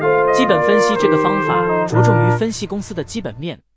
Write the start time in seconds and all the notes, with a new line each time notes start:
0.00 A3 F4 C5 F5
0.26 D#5
0.48 A#3 A#4 D5
0.95 D#3 G4 C5
1.42 F3 A4
1.48 F4
1.67 D#4
1.91 A#2 D4 F4 A#4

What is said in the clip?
基本分析这个方法着重于分析公司的基本面。